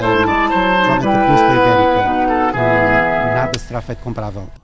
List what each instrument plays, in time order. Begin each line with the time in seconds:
0.00 bassoon A3, clarinet E4, oboe C5, flute A5
0.25 bassoon G#3, oboe D5
0.49 bassoon F#3, oboe C5
0.76 clarinet D#4
1.01 bassoon G3, clarinet E4, oboe B4, flute G5
1.26 bassoon A3
1.51 bassoon B3, flute F#5
2.02 bassoon B2, clarinet D#4
2.29 oboe A4
2.52 bassoon E3, clarinet B3, oboe G#4, flute E5